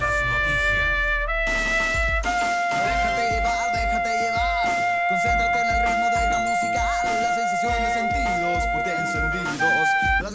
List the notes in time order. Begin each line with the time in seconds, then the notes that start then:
0.00 D5
1.27 E5
2.24 F5
9.58 G5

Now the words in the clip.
las noticias. Déjate llevar, déjate llevar. Concéntrate en el ritmo de gran musical. La sensación de sentidos por ti encendidos. Las